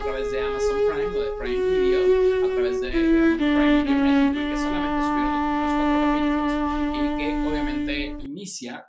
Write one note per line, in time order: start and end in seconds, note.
0.00 1.44 G#4
1.44 2.89 F#4
2.93 3.39 E4
3.39 3.85 D4
3.85 4.34 C#4
4.34 8.21 D4